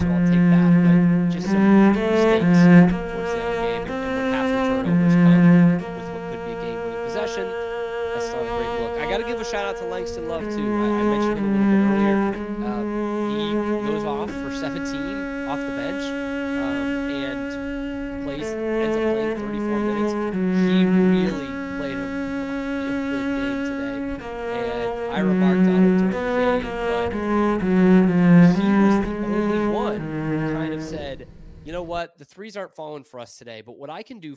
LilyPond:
\new Staff \with { instrumentName = "cello" } { \time 4/4 \tempo 4 = 62 f4. g8 a8 f8 ais4 | c'4 f4 ais2~ | ais2~ ais8. gis4 g16~ | g8. gis2 cis'4~ cis'16~ |
cis'2. a4 | gis4 fis4 cis'2~ | cis'4 ais4 fis4 b8 ais8 | gis8 fis8 f8 g8 gis4 dis4 | }